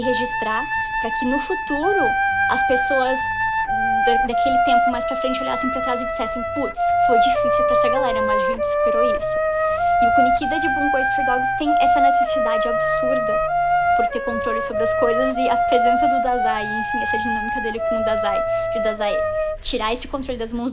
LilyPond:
\new Staff \with { instrumentName = "flute" } { \time 4/4 \tempo 4 = 98 a''2. g''4~ | g''4 a''4 g''4 f''4 | e''2. f''4 | d''4 c''4 d''4 dis''4 |
f''4 g''2 f''4 | dis''2 f''4 cis''4 | dis''4 f''4. fis''8 gis''4~ | gis''4 e''2 dis''4 | }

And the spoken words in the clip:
registrar para que no futuro as pessoas daquele tempo mais pra frente olhassem para trás e dissessem: putz, foi difícil para essa galera, mas a gente superou isso. E o Kunikida de Bungo Street Dogs tem essa necessidade absurda por ter controle sobre as coisas e a presença do Dazai, enfim, essa dinâmica dele com o Dazai, de Dazai tirar esse controle das mãos